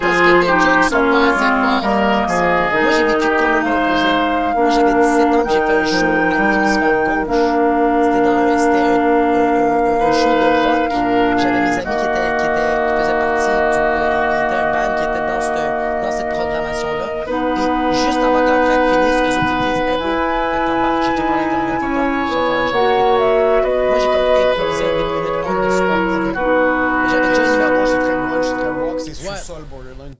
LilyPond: <<
  \new Staff \with { instrumentName = "flute" } { \time 4/4 \tempo 4 = 66 c''4 cis''4 dis''2 | f''2 g''2 | f''1~ | f''4 dis''2.~ |
dis''2. fis''4~ | fis''2 gis''2~ | gis''4 fis''8 e''8 dis''4 cis''4~ | cis''4 b'2. | }
  \new Staff \with { instrumentName = "oboe" } { \time 4/4 gis'8 g'8 f'4 ais'8 gis'4 g'8 | c''4 ais'2.~ | ais'2. b'4 | ais'8 gis'8 fis'2.~ |
fis'2 ais'4 b'4~ | b'1 | cis''2 b'2 | ais'4 fis'2. | }
  \new Staff \with { instrumentName = "clarinet" } { \time 4/4 f'8 dis'8 cis'8 c'8 ais4 dis'4~ | dis'4 d'4 dis'2 | d'2. dis'4 | d'4 ais2.~ |
ais2. dis'4~ | dis'2 e'2~ | e'4 fis'2 gis'4 | fis'8 e'8 dis'2. | }
  \new Staff \with { instrumentName = "bassoon" } { \time 4/4 f4 ais8 gis8 g8 f8 dis4 | gis4 ais4 dis8 f8 g8 dis8 | ais1 | ais,4 dis2.~ |
dis2. b4~ | b2 e'4~ e'16 dis'8. | cis'8 b8 ais4 b4 e4 | fis4 b2. | }
>>